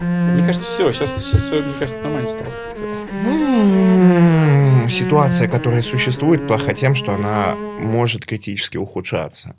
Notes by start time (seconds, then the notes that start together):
0.00 F3
0.59 A#3
0.93 C4
1.21 C#4
1.83 A3
2.45 A#3
2.76 G#3
3.09 G3
3.39 C4
3.69 A3
3.99 F3
4.28 A#3
4.59 G#3
4.88 F#3
5.18 F3
5.55 D#3
5.83 G#3
6.15 C#3
6.74 G#3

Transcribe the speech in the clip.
Мне кажется, все, сейчас, сейчас все, мне кажется, нормально стало как-то. М, Ситуация, которая существует, плоха тем, что она может критически ухудшаться.